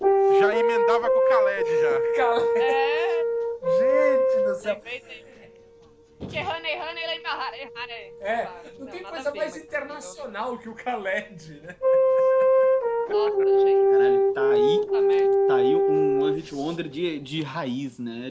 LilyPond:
\new Staff \with { instrumentName = "horn" } { \time 4/4 \tempo 4 = 117 g'4 ais'4 c''4 ais'4~ | ais'2. c''4~ | c''4 ais'2.~ | ais'1~ |
ais'1~ | ais'2. c''4~ | c''4 ais'8 gis'8 g'2 | gis'4 g'2. | }